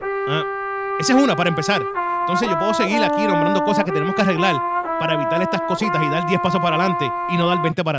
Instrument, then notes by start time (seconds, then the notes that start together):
trombone
0.01 G4
1.94 F4
2.45 E4
2.90 D4
3.88 G4
4.37 F4
4.84 E4
5.82 F4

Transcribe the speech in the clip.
¿Ah? Esa es una, para empezar. Entonces yo puedo seguir aquí nombrando cosas que tenemos que arreglar para evitar estas cositas y dar 10 pasos para adelante y no dar 20 para